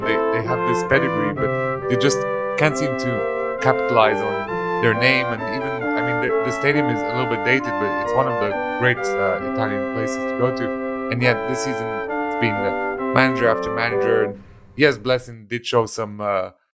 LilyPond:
<<
  \new Staff \with { instrumentName = "trumpet" } { \time 4/4 \tempo 4 = 134 a'4 c''4 d''4 e''4 | d''2 e''2 | f''4 g''4 a''4 g''4 | a''8 g''8 f''4 e''4 f''4~ |
f''4 a''4 ais''8 a''8 g''4 | f''4 e''2.~ | e''4 g''2 f''4~ | f''4 e''4 d''2 | }
  \new Staff \with { instrumentName = "horn" } { \time 4/4 e'4 a'4 b'4 c''4 | b'2 c''2~ | c''4 ais'4 a'4 d''4 | a'1~ |
a'4 d''2. | b'4 c''2.~ | c''4 a'2. | g'2 a'4 g'4 | }
  \new Staff \with { instrumentName = "trombone" } { \time 4/4 c'4 f'2 g'4~ | g'1 | c'4 d'8 e'8 f'2 | e'4 d'4 cis'4 d'4~ |
d'4 f'2 d'4 | g'1~ | g'4 e'2 d'4~ | d'4 c'2 b4 | }
  \new Staff \with { instrumentName = "tuba" } { \time 4/4 a4 f4 e8 d8 c4 | g2 c'4 ais4 | a4 g4 f4 b4 | cis'4 d'4 a4 d'4~ |
d'2 ais4 b4 | g4 c'2.~ | c'4 cis'2 d'4 | b4 c'4 fis4 g4 | }
>>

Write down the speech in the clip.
They they have this pedigree, but they just can't seem to capitalize on their name. And even, I mean, the, the stadium is a little bit dated, but it's one of the great uh, Italian places to go to. And yet this season it's been uh, manager after manager, and yes, Blessin did show some uh,